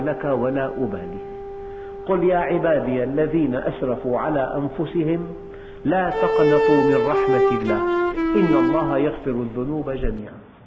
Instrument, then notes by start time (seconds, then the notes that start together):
violin
0.00 G4
6.12 A4
7.10 G4
7.66 F4
8.14 E4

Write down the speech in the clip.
لك ولا أبالي. قل يا عبادي الذين أسرفوا على أنفسهم لا تقنطوا من رحمة الله. إن الله يغفر الذنوب جميعا.